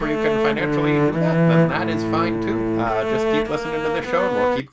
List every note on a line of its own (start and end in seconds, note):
0.00 0.57 A3
0.58 1.13 D3
1.13 1.70 E3
1.71 2.87 A2
2.88 3.46 A3
3.46 4.03 A#3
4.04 4.60 B3